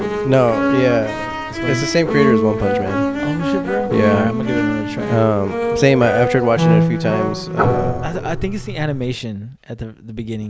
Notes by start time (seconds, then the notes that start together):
0.00 G#3
0.50 C#4
1.05 D#4
1.53 E4
2.09 A3
2.60 B3
2.89 C#4
3.14 D4
3.39 C#4
3.64 B3
3.93 A3
4.45 D4
4.98 G#3
5.49 A#3
6.03 B3
6.56 E3
7.06 F#3
7.62 B2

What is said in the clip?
It's No, fucking. It's yeah. funny as fuck. It's funny. It's the same creator as One Punch Man. oh shit, bro. Yeah. All right, I'm gonna give it another try. Um, same. I, I've tried watching it a few times. Uh, I, th- I think it's the animation at the the beginning.